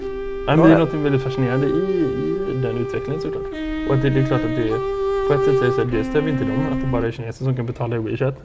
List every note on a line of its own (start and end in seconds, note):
0.00 3.52 G4
3.52 4.69 D#4
4.69 5.87 G4
5.90 7.06 C4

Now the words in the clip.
Ja, men det är något väldigt fascinerande i, i den utvecklingen såklart. Och att det, det är klart att det på ett sätt så är det så här, det stämmer inte dem att det bara är kineser som kan betala i WeChat.